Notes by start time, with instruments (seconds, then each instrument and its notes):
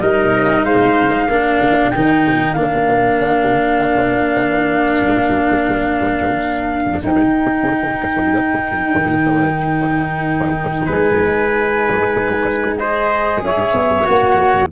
0.00 tuba G3, cello D#4, trumpet A#4, flute D#5
0.64 tuba G#3, trumpet C5, flute F5
1.28 tuba A#3, cello D4, trumpet A#4
1.89 tuba D#3, cello D#4, flute G5
2.53 tuba A#3, cello D4, flute F5
7.03 tuba D#4, cello D#4, flute G5
8.95 tuba D#3
10.85 tuba G#3, trumpet B4, flute G#5
12.77 cello G#4, trumpet C5, flute D#5
13.41 tuba C#4, trumpet C#5, flute E5
13.72 tuba B3
14.04 tuba A#3, cello F#4, flute F#5